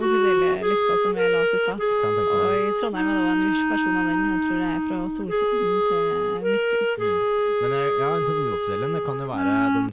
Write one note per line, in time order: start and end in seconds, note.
0.00 0.57 F#4
0.59 1.15 G#4
1.15 1.73 A#4
1.77 2.92 G#4
2.92 5.25 D#4
5.27 6.41 G#4
6.41 6.97 A#4
6.97 9.30 G#4
9.31 9.89 C#4